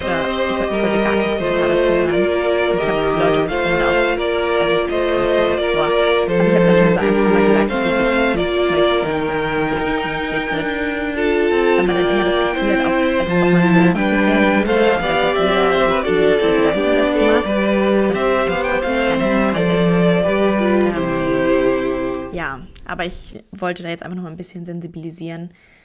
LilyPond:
<<
  \new Staff \with { instrumentName = "violin" } { \time 4/4 \tempo 4 = 86 dis''2. d''4 | dis''4 f''4 d''4 dis''4 | d''4 c''4 ais'4 f''4 | d''4 g''2. |
a''4 g''2 a''4 | g''4 f''4 e''4 d''4~ | d''2 e''8 f''16 g''16 f''8 e''8 | d''2 c''2 | }
  \new Staff \with { instrumentName = "violin" } { \time 4/4 c''4 ais'4 c''4 ais'4~ | ais'4 c''4 ais'4 c''4 | ais'4 a'4 g'4 c''4 | ais'1 |
a'4 d''4 c''2 | b'4 c''8 d''4 c''16 b'16 a'4 | g'8 a'8 b'4 c''2~ | c''4 b'4 g'2 | }
  \new Staff \with { instrumentName = "viola" } { \time 4/4 g'2 f'2 | g'4 f'2.~ | f'4. dis'8 d'4 c'4 | f'4 dis'2. |
f'2 e'4 f'8 e'8 | d'4 a'8 g'4. fis'8 e'8 | d'4 g'2 c'4 | a'4 g'8 f'8 e'2 | }
  \new Staff \with { instrumentName = "cello" } { \time 4/4 c'4 g4 a4 ais4 | dis4 a4 ais4 a4 | ais4 f4 g4 a4 | ais4 dis4 dis'4 d'4~ |
d'8 c'8 ais4 c'4 f4 | g4 a8 b8 c'4 d'8 c'8 | b4 g4 c'8 b8 a8 g8 | f4 g4 c2 | }
>>